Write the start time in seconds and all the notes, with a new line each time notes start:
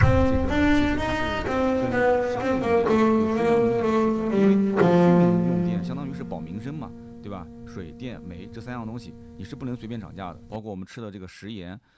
0.01 C4
0.49 D4
0.97 D#4
1.46 C4
1.91 B3
2.40 C4
2.61 A#3
2.88 A3
3.36 A#3
3.82 A3
4.30 G3
4.80 F3
5.76 A#3